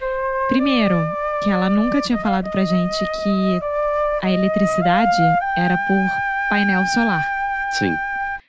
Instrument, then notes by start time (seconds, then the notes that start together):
flute
0.00 C5
0.59 D5
2.11 D#5
2.23 F5
2.42 D#5
3.61 D5
4.22 D#5
4.81 F5
5.40 G5